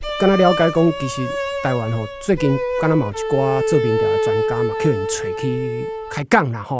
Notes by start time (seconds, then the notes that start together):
0.02 D5
0.75 C#5
2.36 B4
3.11 A4